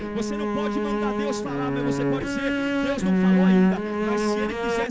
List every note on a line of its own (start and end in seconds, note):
0.00 1.45 G#3
1.45 2.20 C#3
2.23 2.98 C#4
3.01 3.75 F#3
3.75 4.50 G#3
4.50 4.86 A#3